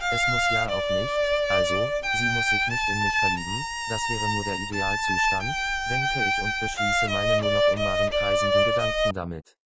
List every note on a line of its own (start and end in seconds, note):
0.00 0.67 F5
0.68 2.02 D5
2.02 2.70 G5
2.70 3.36 A5
3.36 4.71 A#5
4.73 5.40 A5
5.40 6.75 G5
6.77 7.07 F5
7.07 7.41 D#5
7.42 7.76 D5
7.76 8.10 D#5
8.11 8.79 D5
8.79 9.11 D#5